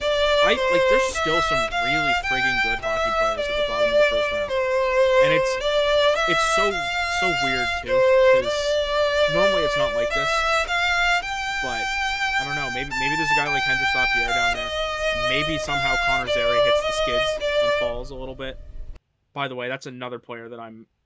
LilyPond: \new Staff \with { instrumentName = "violin" } { \time 4/4 \tempo 4 = 107 d''4 c''4 e''4 f''4 | g''4 e''4 d''2 | c''2 d''4 e''4 | f''2 c''4 d''4~ |
d''2 e''4 f''4 | g''2. a''4 | g''4. f''8 dis''2 | f''4 d''4 dis''4 d''4 | }